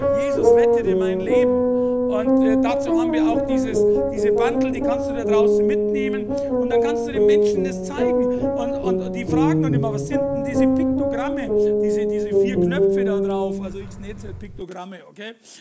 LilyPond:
\new Staff \with { instrumentName = "tuba" } { \time 4/4 \tempo 4 = 141 cis'4 ais4 fis4 b4~ | b4~ b16 c'4 cis'8 e'8 dis'8 cis'16~ | cis'16 c'8 gis8 cis'8 gis8 ais8 c'8 cis'8.~ | cis'16 gis2~ gis8 cis'8 b8 ais16~ |
ais8. gis4 fis4 b4 cis'16~ | cis'8. fis4 dis4 cis4 cis'16~ | cis'8. c'4 cis'4~ cis'16 gis4~ | gis4 g8 f8 g2 | }